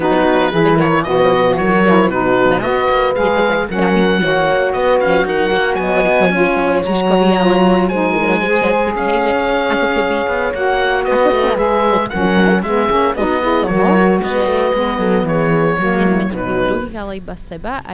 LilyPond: <<
  \new Staff \with { instrumentName = "oboe" } { \time 4/4 \tempo 4 = 114 b'4. cis''8 dis''4 cis''4 | b'4 dis''4 f''4 fis''4~ | fis''4 dis''8 f''8 fis''4 gis''4~ | gis''4 ais''2 gis''4~ |
gis''4 f''2. | fis''4 dis''4 e''4 fis''4 | e''4 dis''4 cis''4 dis''4~ | dis''4 cis''2 b'4 | }
  \new Staff \with { instrumentName = "horn" } { \time 4/4 fis'4 gis'8 ais'8 b'4 ais'4 | fis'4 b'2 ais'4 | cis''4 b'4 ais'4 dis''4 | cis''2. c''8 ais'8 |
c''4 cis''2.~ | cis''4 b'2 ais'4 | gis'4 fis'8 gis'8 ais'4 b'4~ | b'8 a'8 gis'4 fis'8 e'8 dis'4 | }
  \new Staff \with { instrumentName = "saxophone" } { \time 4/4 dis'4 e'4 fis'4. e'8 | dis'4 fis'4 gis'4 cis'4 | fis'1 | f'4 fis'4 f'4 dis'4 |
gis'1 | fis'2 gis'4 cis'4 | b8 cis'8 dis'8 e'8 fis'2 | b2 ais4 fis4 | }
  \new Staff \with { instrumentName = "cello" } { \time 4/4 b4 e4 b,4 fis4 | b,4 b8 ais8 gis4 fis4 | ais4 b8 cis'8 dis'8 ais8 b4 | cis'4 fis2 gis4~ |
gis4 cis'2~ cis'8 b8 | ais4 b8 a8 gis4 fis4 | gis8 ais8 b4 fis4 b8 a8 | gis8 fis8 e4 fis4 b,4 | }
>>